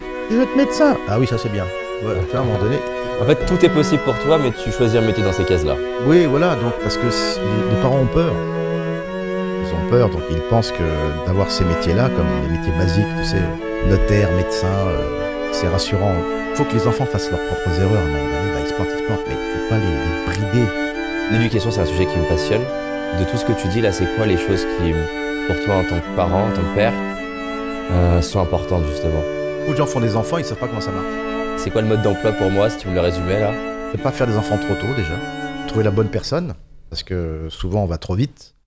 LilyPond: <<
  \new Staff \with { instrumentName = "violin" } { \time 4/4 \tempo 4 = 53 b'4 cis''4 dis''4 e''4 | fis''4 dis''4 e''8 dis''8 cis''4~ | cis''4 dis''4 e''8 dis''8 gis''4 | cis''4 d''4 e''4 fis''4~ |
fis''4 g''4 fis''8 g''8 a''4 | g''2 fis''4 e''4~ | e''4 d''2 e''4 | fis''4 e''4 fis''2 | }
  \new Staff \with { instrumentName = "violin" } { \time 4/4 fis'2 b'2 | cis''4 b'2. | ais'4 b'2. | a'4. gis'8 a'2~ |
a'2. d''4~ | d''4 a'2 b'4 | a'1~ | a'1 | }
  \new Staff \with { instrumentName = "viola" } { \time 4/4 dis'4 fis'2 gis'4 | fis'2 e'8 fis'8 gis'4 | fis'2 b4 e'4~ | e'4 d'4 cis'4 d'4~ |
d'4 e'4 d'8 e'8 fis'4 | d'4 e'4 d'2 | cis'4 fis'2 cis'4 | d'4 cis'4 d'4 cis'4 | }
  \new Staff \with { instrumentName = "cello" } { \time 4/4 b4 ais4 b4 fis8 gis8 | ais4 b8 ais8 gis8 fis8 e4 | fis4 b4 gis8 fis8 e4 | a4 b4 a4 d'4~ |
d'4 cis'4 d'4 d4 | b4 cis'4 d'4 g4 | a4 d2 a4 | d'4 a4 d2 | }
>>